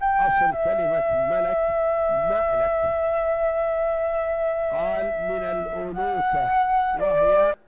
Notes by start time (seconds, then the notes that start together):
0.00 G5
0.51 E5
5.93 F#5
6.99 D5